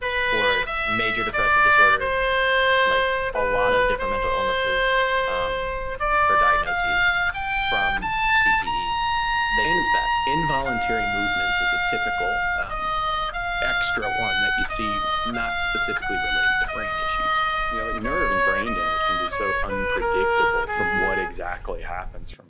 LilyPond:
\new Staff \with { instrumentName = "oboe" } { \time 4/4 \tempo 4 = 90 b'4 e''4 d''4 c''4~ | c''4 b'4 c''2~ | c''4 d''4 f''4 g''4 | a''4 ais''2. |
f''2. dis''4 | f''4 fis''4 dis''4 f''4 | fis''4 dis''2 cis''4 | dis''4 cis''8 b'8 ais'4 gis'4 | }